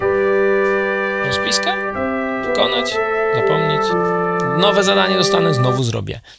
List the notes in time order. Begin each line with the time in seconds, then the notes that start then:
0.00 G3 G4 B4 D5
1.92 C4 C5 E5
2.44 B3
2.90 A3 A4
3.39 G3
3.88 F3 D5
4.84 G3 G4